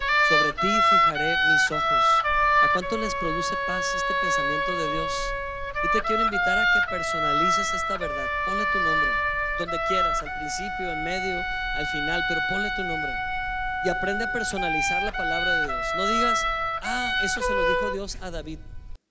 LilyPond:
\new Staff \with { instrumentName = "oboe" } { \time 4/4 \tempo 4 = 107 d''4 e''4 fis''4 e''4 | d''4 cis''2.~ | cis''2~ cis''16 d''8 e''8 f''8.~ | f''16 e''2 d''4.~ d''16~ |
d''4~ d''16 e''4 fis''4.~ fis''16~ | fis''1~ | fis''2 g''4 fis''4 | e''2 fis''4 b'4 | }